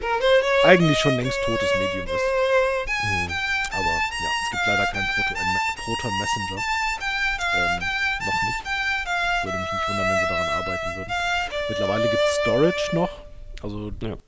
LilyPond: \new Staff \with { instrumentName = "violin" } { \time 4/4 \tempo 4 = 146 ais'8 c''8 cis''4 dis''4 cis''4~ | cis''4 c''2 gis''4 | g''4 a''4 ais''4 f''4 | g''4 a''4 ais''2 |
a''4 g''4 f''4 g''4 | a''4 g''4 f''4 e''4~ | e''2. f''4 | d''1 | }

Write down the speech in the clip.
eigentlich schon längst totes Medium ist. Mhm. Aber ja, es gibt leider keinen Proton Messenger. Ähm, noch nicht. Würde mich nicht wundern, wenn sie daran arbeiten würden. Mittlerweile gibt es Storage noch. Also ja.